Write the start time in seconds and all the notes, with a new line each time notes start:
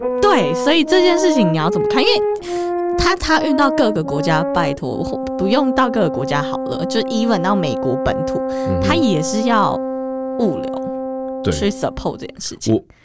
0.00 B3
0.80 D#4
1.59 G#4
2.39 F4
3.19 D#4
3.98 C#4
4.81 C4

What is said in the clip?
对，所以这件事情你要怎么看？因为他他运到各个国家，拜托 不用到各个国家好了，就 even 到美国本土，嗯他也是要 物流 对去 support 这件事情。